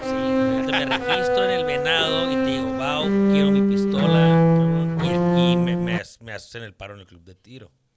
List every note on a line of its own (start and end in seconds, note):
0.00 1.00 C4
1.00 2.00 B3
2.01 3.00 C4
3.00 4.00 G3
4.01 5.01 E3
5.03 5.98 F3